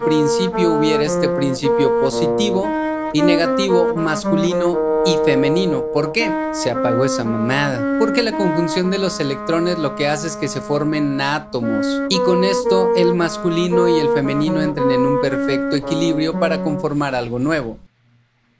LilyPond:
\new Staff \with { instrumentName = "bassoon" } { \time 4/4 \tempo 4 = 114 ais4 a4 f4 ais4 | ais,4 dis'4 d'8 c'8 ais8 gis8 | g8 f8 dis2~ dis8. dis'16~ | dis'8. c'4 gis4 cis'4 dis'16~ |
dis'8. gis2.~ gis16~ | gis2 cis'4 b4 | ais4 gis4 ais4 gis8 fis8 | b4 cis'4 cis4 fis4 | }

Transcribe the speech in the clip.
principio hubiera este principio positivo y negativo, masculino y femenino. ¿Por qué? Se apagó esa mamada. Porque la conjunción de los electrones lo que hace es que se formen átomos. Y con esto el masculino y el femenino entren en un perfecto equilibrio para conformar algo nuevo.